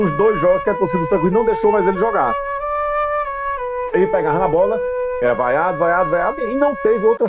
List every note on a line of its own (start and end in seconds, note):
0.00 0.65 C#5
0.65 1.30 B4
1.31 1.94 A4
1.94 2.59 C#5
2.59 3.24 D5
3.24 3.57 C#5
3.57 3.90 B4
3.91 4.56 A4
4.59 5.23 B4
5.23 7.17 C#5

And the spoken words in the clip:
uns dois jogos que a torcida do Sangue não deixou mais ele jogar. Ele pegava na bola, era vaiado, vaiado, vaiado, e não teve outra